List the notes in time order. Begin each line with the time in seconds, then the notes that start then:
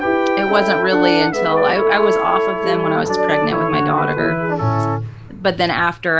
0.00 E4 G4 B4 G5
0.46 C#4 E4 A4
0.89 D4 F#5
1.32 G#3 B3 B4 E5
1.56 D5
1.72 A3 E4 A4 C#5
2.62 G3
3.06 F#3 D4 D5
3.50 E3 E4 C#5
3.72 D3 F#4
3.96 B4
4.16 E3 E4
4.39 G#4
4.49 D4
4.57 A2 C#4 E4 A4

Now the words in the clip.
it wasn't really until I, I was off of them when i was pregnant with my daughter but then after